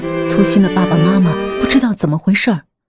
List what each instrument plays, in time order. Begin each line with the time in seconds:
0.00 cello E3, viola E4, violin G4 C5
0.59 cello F#3, viola D4, violin A4 D5
0.90 viola C4
1.19 cello G3, viola A#3, violin G4 D#5
1.54 cello A3, viola C4